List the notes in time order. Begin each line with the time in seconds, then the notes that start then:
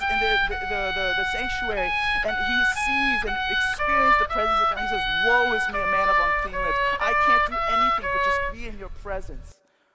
0.00 G5
0.50 F#5
1.76 G#5
2.27 F#5
2.75 G#5
3.26 F#5
3.78 D5
4.29 E5
4.75 F#5
5.73 D5
6.52 C#5
6.99 D5
7.50 E5
8.02 C#5